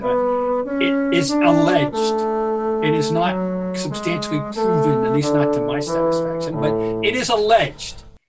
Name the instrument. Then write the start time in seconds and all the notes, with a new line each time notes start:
bassoon
0.00 B3
0.64 C#4
1.27 D4
1.91 A3
3.23 F#3
3.89 G#3
4.54 A3
5.20 D3
5.85 E3
6.51 A2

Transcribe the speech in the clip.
Uh, it is alleged. It is not substantially proven, at least not to my satisfaction, but it is alleged